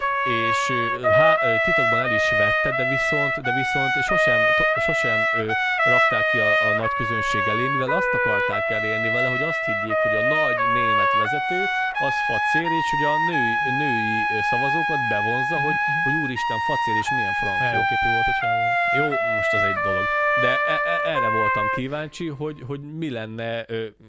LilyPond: \new Staff \with { instrumentName = "trumpet" } { \time 4/4 \tempo 4 = 88 cis''4. dis''8 e''4 dis''4 | e''4 fis''4 dis''4 e''4 | fis''8 e''8 dis''4 cis''4. b'8~ | b'8 e''2 dis''4 cis''8~ |
cis''8 fis''4 gis''4 ais''4 gis''8~ | gis''1 | ais''4 gis''4 g''4 f''4 | e''4 d''2 c''4 | }